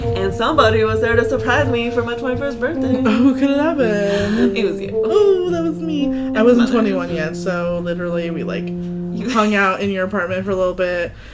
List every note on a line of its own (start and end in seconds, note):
0.00 0.55 A#3
0.55 1.63 A3
1.63 2.72 A#3
2.73 3.78 C4
3.78 4.33 F3
4.36 4.90 G3
4.90 5.45 A3
5.45 5.98 F3
5.98 7.07 C4
7.08 9.26 F3